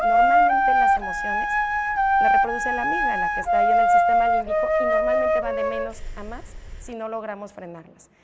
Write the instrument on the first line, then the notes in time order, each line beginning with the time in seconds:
flute
0.00 F5
0.49 G5
1.01 G#5
1.96 G5
2.46 G#5
3.45 F5
4.46 D#5
5.42 C#5